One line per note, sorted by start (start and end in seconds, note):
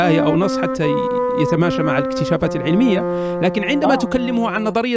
0.00 0.38 D4
0.38 0.78 C4
0.80 1.59 B3
1.59 2.38 C4
2.40 4.74 F3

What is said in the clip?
آية أو نص حتى يتماشى مع الاكتشافات العلمية. لكن عندما آه. تكلمه عن نظرية